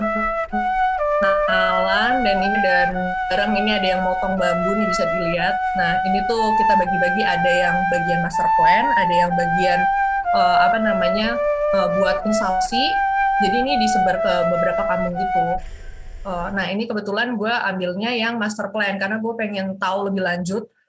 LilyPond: \new Staff \with { instrumentName = "flute" } { \time 4/4 \tempo 4 = 123 e''4 fis''4 d''4 e''4 | fis''4 g''4 fis''2~ | fis''4 e''2 fis''4~ | fis''4 a''4 g''2~ |
g''4 a''4 ais''8 a''8 g''4~ | g''4 f''4 e''4 d''4~ | d''4 e''8 fis''8 g''2 | fis''4 e''2 fis''4 | }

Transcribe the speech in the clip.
kenalan dan ini dan bareng ini ada yang motong bambu nih bisa dilihat. Nah, ini tuh kita bagi-bagi ada yang bagian master plan, ada yang bagian uh, apa namanya uh, buat instalasi. Jadi ini disebar ke beberapa kampung gitu. Uh, nah, ini kebetulan gue ambilnya yang master plan karena gue pengen tahu lebih lanjut